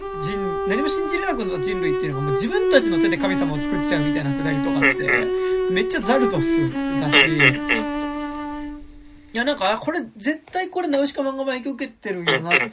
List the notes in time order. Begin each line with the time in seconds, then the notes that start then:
0.00 G4
1.40 F#4
2.11 G4
2.49 F#4
2.81 E4
3.16 C#4
3.55 D4
4.23 C#4
4.92 F#4
6.02 G4
6.35 E4
6.72 C#4
7.06 D4
7.25 E4
7.40 D4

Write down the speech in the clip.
人、何も信じれなくなった人類っていうのがもう自分たちの手で神様を作っちゃうみたいなくだりとかって、めっちゃザルドスだし、いやなんか、あこれ絶対これナウシカ漫画版影響受けてるよなっ